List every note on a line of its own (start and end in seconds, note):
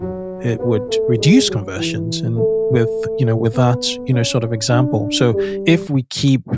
0.00 0.58 F#3
0.59 0.88 B3
0.88 1.17 A3
1.19 1.47 G#3
1.47 1.76 F#3
1.76 2.34 E3
2.35 3.53 A3
3.53 4.11 B3
4.11 4.69 C#4
4.69 5.28 D4
5.32 5.87 G3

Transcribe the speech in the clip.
it would reduce conversions and with you know with that you know sort of example so if we keep